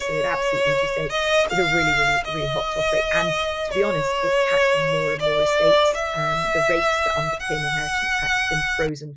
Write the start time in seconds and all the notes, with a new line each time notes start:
0.00 C#5
1.09 D#5
1.49 F5
2.24 D#5
3.70 C#5
5.19 D5
5.94 E5
7.39 F#5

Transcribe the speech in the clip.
So it absolutely, as you say, is a really, really, really hot topic. And to be honest, it's catching more and more estates. Um, the rates that underpin inheritance tax have been frozen